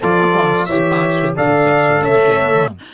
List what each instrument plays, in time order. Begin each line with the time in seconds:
0.01 tuba F3, trombone F4, horn A4, trumpet D5
0.65 tuba E3, trombone G4, horn C#5, trumpet E5
1.36 tuba D3, trombone A4, horn D5, trumpet F5
2.01 tuba A3, horn C#5, trumpet E5